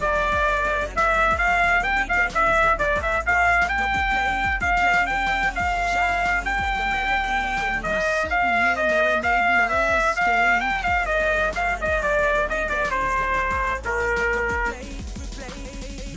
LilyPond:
\new Staff \with { instrumentName = "trumpet" } { \time 4/4 \tempo 4 = 130 d''2 e''4 f''4 | g''8 f''8 e''4 d''8 e''8 f''4 | g''2 f''4 g''4 | f''2 g''2~ |
g''4 dis''4 f''4 dis''4 | f''4 e''4 f''4 g''8 f''8 | dis''4 f''8 dis''8 d''4 dis''8 d''8 | c''2 ais'2 | }